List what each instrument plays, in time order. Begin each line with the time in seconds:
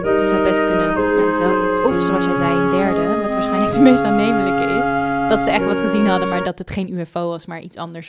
0.00 tuba G3, clarinet D#4 A#4, flute D#5
0.94 tuba G#3, clarinet G#4, flute C5
1.42 tuba F#3
1.85 tuba F3, clarinet C#4, flute C#5
2.35 tuba C#3
2.81 tuba G#3, flute D#5
3.24 clarinet C4
3.70 tuba C#3, clarinet C#4, flute F5
5.55 tuba F#3, clarinet A#4, flute C#5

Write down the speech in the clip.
Dus het zou best kunnen dat Ja. het wel is. Of zoals jij zei, een derde, wat waarschijnlijk de meest aannemelijke is. Dat ze echt wat gezien hadden, maar dat het geen UFO was, maar iets anders